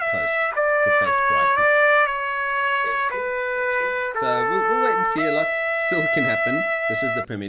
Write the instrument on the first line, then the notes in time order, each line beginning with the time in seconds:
trumpet
0.00 E5
0.55 D5
1.05 C#5
1.56 D5
2.06 C#5
3.10 B4
4.15 A4
5.17 E5